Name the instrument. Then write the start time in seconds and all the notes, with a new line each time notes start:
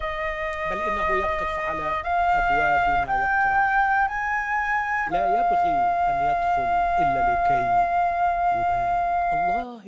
flute
0.00 D#5
2.03 F5
3.06 G5
4.08 G#5
5.10 F5